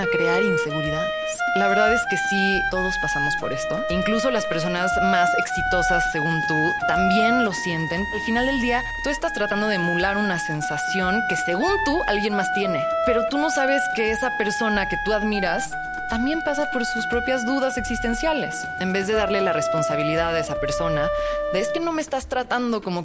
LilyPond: \new Staff \with { instrumentName = "clarinet" } { \time 4/4 \tempo 4 = 88 ais'4 dis''4 f''4 g''4 | gis''4 dis''2 f''4 | fis''4 gis''4 f''4 ais''4~ | ais''4. gis''2 fis''8~ |
fis''4 a''8 gis''8 fis''8 e''4 fis''8~ | fis''8 gis''2 g''8 fis''4~ | fis''1 | e''2 d''2 | }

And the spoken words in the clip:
a crear inseguridades. La verdad es que sí, todos pasamos por esto. Incluso las personas más exitosas, según tú, también lo sienten. Al final del día, tú estás tratando de emular una sensación que según tú alguien más tiene, pero tú no sabes que esa persona que tú admiras también pasa por sus propias dudas existenciales. En vez de darle la responsabilidad a esa persona de es que no me estás tratando como